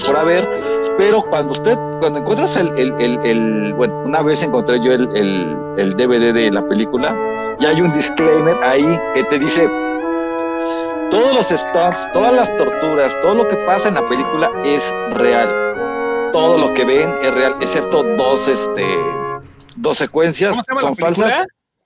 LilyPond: <<
  \new Staff \with { instrumentName = "trumpet" } { \time 4/4 \tempo 4 = 99 e''2 fis''2~ | fis''1~ | fis''2.~ fis''8 e''8~ | e''8 fis''4 d''4 e''4 fis''8~ |
fis''8 gis''2 a''4 gis''8~ | gis''4 e''4 dis''4 cis''4 | dis''4 f''4 fis''4 dis''4 | f''4 dis''2 cis''4 | }
  \new Staff \with { instrumentName = "horn" } { \time 4/4 b'4 a'2.~ | a'1~ | a'1~ | a'4. b'4 a'4 b'8~ |
b'2~ b'8 cis''8 dis''8 e''8 | dis''4. cis''4 c''8 ais'4~ | ais'4 c''4 ais'4 gis'4~ | gis'4 ais'4 gis'2 | }
  \new Staff \with { instrumentName = "trombone" } { \time 4/4 e'8 b8 cis'4 d'2~ | d'1~ | d'2.~ d'8 a8~ | a8 d'8. cis'16 fis'4 e'4 fis'8~ |
fis'8 e'2~ e'8 fis'4 | gis'2~ gis'8. fis'16 f'4 | fis'4 gis'4 cis'4 dis'4 | cis'4. c'16 ais16 c'4 f'4 | }
  \new Staff \with { instrumentName = "tuba" } { \time 4/4 gis4 a4 d2~ | d1~ | d2~ d8 d'4 cis'8~ | cis'8 d'4 b4 cis'4 dis'8~ |
dis'8 e'4. dis'8 cis'4. | c'8 gis8 cis'4 gis4 ais4 | fis4 gis4 ais4 c'4 | cis'4 fis4 gis4 cis4 | }
>>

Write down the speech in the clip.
por haber. Pero cuando usted, cuando encuentras el, el, el, el bueno, una vez encontré yo el, el DVD de la película y hay un disclaimer ahí que te dice, todos los stunts, todas las torturas, todo lo que pasa en la película es real. Todo lo que ven es real, excepto dos, este, dos secuencias son falsas.